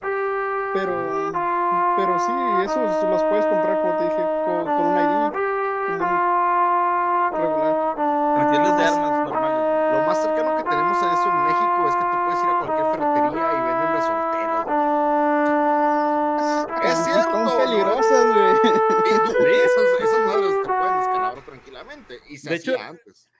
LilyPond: \new Staff \with { instrumentName = "trombone" } { \time 4/4 \tempo 4 = 90 g'2 f'2 | dis'2. d'4 | g'4 f'2 dis'4 | d'2 dis'2 |
f'2. dis'8 d'8 | e'2 d'2~ | d'4 e'2 a'4~ | a'4 b'4 a'8 g'8 fis'4 | }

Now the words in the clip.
Pero... Pero sí, esos los puedes comprar, como te dije, con, un ID como un regular. En tiendas de armas normales. Lo más cercano que tenemos a eso en México es que tú puedes ir a cualquier ferretería y venden resorteras. Es cierto. Son peligrosas, güey. esas, madres te pueden descalabrar tranquilamente. Y se de hecho, antes.